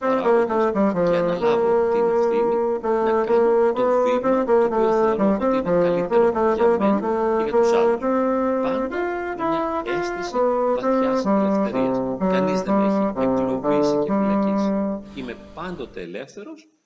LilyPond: \new Staff \with { instrumentName = "bassoon" } { \time 4/4 \tempo 4 = 128 c'8 ais8 a8 g8 f4 ais4~ | ais2 a4 ais4 | b4 c'8 ais8 a4 g8 c'8 | f4 ais8 a8 ais8 g8 a4 |
ais4 c'2 f'4 | e'4 f'4 b4 c'4 | g4 c4 fis4 g4 | c4 d4 g2 | }